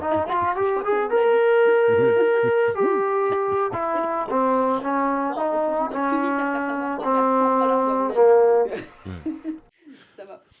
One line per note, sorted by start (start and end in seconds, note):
0.00 0.28 D#4
0.28 0.55 F4
0.55 0.83 G4
0.84 1.10 G#4
1.10 2.75 A#4
2.75 3.71 G4
3.73 4.28 E4
4.30 4.81 C4
4.81 5.36 C#4
5.36 5.91 D#4
5.91 7.01 C#4
7.04 8.13 C4
8.13 8.68 A#3